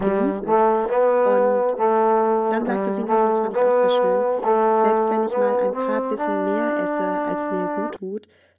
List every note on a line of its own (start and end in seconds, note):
0.00 0.41 G3
0.47 0.88 A3
0.88 1.76 B3
1.77 2.65 A3
2.66 3.06 G3
3.06 3.51 A3
3.54 4.42 B3
4.43 5.29 A3
5.29 5.73 B3
5.73 6.17 C4
6.17 7.93 D4